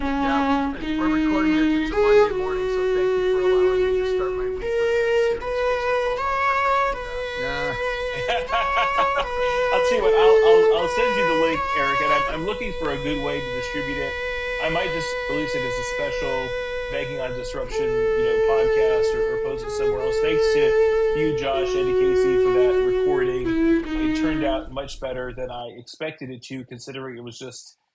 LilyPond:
\new Staff \with { instrumentName = "viola" } { \time 4/4 \tempo 4 = 78 cis'4 dis'4. gis'8 fis'4~ | fis'2 ais'4 b'4 | cis''4 b'2 cis''4 | b'4 a'4 b'4 cis''4 |
b'1~ | b'2. a'4~ | a'4. gis'8 a'2 | fis'2~ fis'8 e'8 dis'4 | }